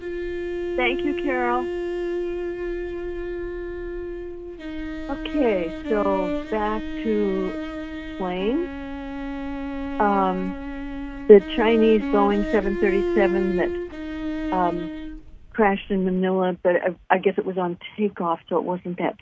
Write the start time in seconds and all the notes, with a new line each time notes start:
0.00 F4
4.58 D#4
5.84 D4
6.44 D#4
8.37 C#4
11.39 D#4
11.99 C#4
12.30 D#4
12.62 F4
13.91 D#4